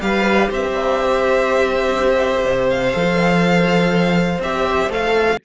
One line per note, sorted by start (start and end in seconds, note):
0.00 0.49 G3
0.00 2.92 G4
0.00 0.49 B4
0.00 0.50 F5
0.49 2.45 C4
0.49 5.37 C5
0.49 2.69 E5
2.45 2.93 C3
2.69 4.40 F5
2.92 4.39 F3
2.92 4.38 A4
4.39 4.87 C4
4.39 4.90 G4
4.39 4.91 E5
4.88 5.36 A3
4.88 5.37 A4
4.88 5.37 F5